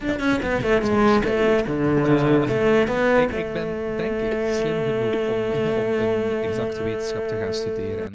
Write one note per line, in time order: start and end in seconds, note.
0.00 0.19 D4
0.19 0.40 C#4
0.42 0.63 B3
0.63 0.81 A3
0.81 1.22 G#3
1.24 1.65 A3
1.67 2.48 D3
2.48 2.87 A3
2.87 3.29 B3
3.31 8.07 A3